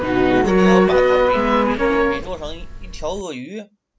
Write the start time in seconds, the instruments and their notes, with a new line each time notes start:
0.00 cello B2, viola D#4, flute F#4, oboe B4
0.43 cello F#3, viola F#4, flute A#4, oboe C#5
0.88 cello B3, flute B4, oboe D#5
1.32 cello G#3, viola B3, oboe E5
1.65 oboe G#4
1.76 cello A#3, viola C#4, flute A#4, oboe C#5